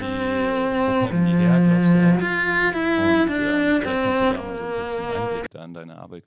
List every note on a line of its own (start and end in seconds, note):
0.00 1.09 C4
1.11 2.20 F3
2.20 2.73 F4
2.73 3.27 E4
3.27 3.82 D4
3.84 4.35 C4
4.35 5.44 A#3